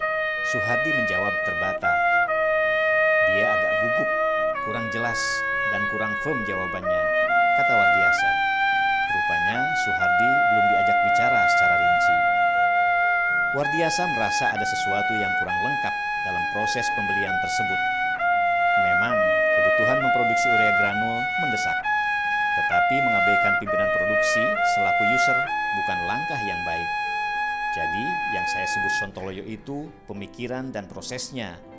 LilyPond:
\new Staff \with { instrumentName = "trumpet" } { \time 4/4 \tempo 4 = 66 dis''2 f''8 dis''4.~ | dis''4 cis''2~ cis''8 dis''8 | f''4 g''4 gis''8 fis''8 f''4~ | f''2. gis''4 |
fis''4 gis''2 fis''4 | f''4 dis''4 f''4 fis''4 | gis''4 f''4 dis''4 f''4 | gis''1 | }